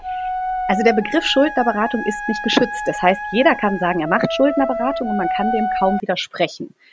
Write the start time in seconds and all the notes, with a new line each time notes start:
0.00 F#5
1.00 G#5
4.03 E5
5.00 F#5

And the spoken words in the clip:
Also der Begriff Schuldnerberatung ist nicht geschützt. Das heißt, jeder kann sagen, er macht Schuldnerberatung und man kann dem kaum widersprechen.